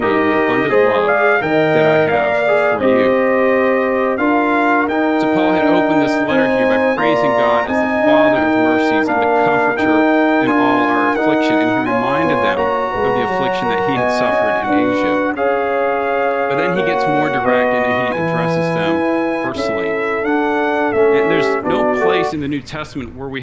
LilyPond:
<<
  \new Staff \with { instrumentName = "trumpet" } { \time 4/4 \tempo 4 = 86 dis''4. f''8 g''4 f''4 | dis''2 f''4 g''4~ | g''4 gis''4 ais''4 gis''4 | g''4 f''4 g''4 gis''4 |
fis''4 gis''4 ais''2 | gis''4 fis''4 f''2 | fis''4 dis''4 gis''2 | e''4 fis''4 e''4 d''4 | }
  \new Staff \with { instrumentName = "horn" } { \time 4/4 ais'4 c''8 d''8 dis''4 d''4 | c''2 ais'2~ | ais'4 c''4 d''4 dis''4 | ais'1~ |
ais'4 cis''4. b'8 cis''8 ais'8 | dis''4 b'4 cis''2~ | cis''4 b'2. | a'2~ a'8 g'8 fis'4 | }
  \new Staff \with { instrumentName = "trombone" } { \time 4/4 g'4 gis'4 ais'4. gis'8 | g'2 f'4 dis'4~ | dis'2 f'4 dis'4~ | dis'4 d'4 dis'4 f'4 |
dis'4 f'4 fis'2~ | fis'2 gis'2 | fis'2 e'2~ | e'4 d'4 cis'4 d'8 fis'8 | }
  \new Staff \with { instrumentName = "tuba" } { \time 4/4 dis'4 gis4 dis4 ais4 | c'2 d'4 dis'4 | d'4 c'4 ais4 c'8 d'8 | dis'4 ais4 dis'4 d'4 |
dis'4 cis'8 b8 ais8 gis8 fis4 | b8 cis'8 d'4 cis'2 | ais4 b4 e4 e'4 | cis'4 d'4 a4 b8 a8 | }
>>